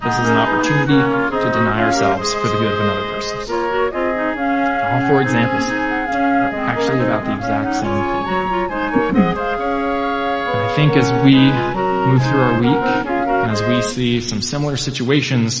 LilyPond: <<
  \new Staff \with { instrumentName = "flute" } { \time 4/4 \tempo 4 = 138 gis'2 cis''4 dis''4 | f''4 dis''2. | cis''4 dis''4 f''4. fis''8 | gis''4. fis''8 f''4 dis''4~ |
dis''4 f''8 fis''8 gis''4 ais''4 | gis''4 fis''8 f''2~ f''8~ | f''4 fis''4 gis''4 ais''4 | gis''4 fis''4 f''4 dis''4 | }
  \new Staff \with { instrumentName = "oboe" } { \time 4/4 dis'4. gis'8 fis'8 f'8 dis'4 | gis'8 ais'8 c''2. | ais'4 gis'2.~ | gis'1~ |
gis'2 cis''2 | c''8 cis''8 dis''8 c''8 cis''2~ | cis''2 b'4 ais'4 | c''4 ais'4 gis'8 ais'8 c''4 | }
  \new Staff \with { instrumentName = "clarinet" } { \time 4/4 b8 cis'8 dis'4 cis'4 gis'8 fis'8 | f'8 g'8 gis'2. | f'8 fis'8 f'8 dis'8 cis'2 | dis'8 cis'8 dis'4 cis'4 c'8 cis'8 |
dis'8 c'8 cis'8 dis'8 f'4 fis'8 f'8 | dis'4 gis'2.~ | gis'4 cis'4 dis'8 f'8 fis'4 | dis'4 cis'8 dis'8 f'8 fis'8 gis'4 | }
  \new Staff \with { instrumentName = "bassoon" } { \time 4/4 gis8 ais8 b4 ais4 c'4 | cis'4 gis2. | ais4 c'4 cis'2 | c'2 cis'4 gis8 ais8 |
c'8 gis8 cis'4 cis4 fis4 | gis8 ais8 c'8 gis8 cis'2 | b4 ais4 gis4 fis4 | gis4 ais8 c'8 cis'4 gis4 | }
>>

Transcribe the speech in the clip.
This is an opportunity to deny ourselves for the good of another person. And all four examples are actually about the exact same thing here. And I think as we move through our week, and as we see some similar situations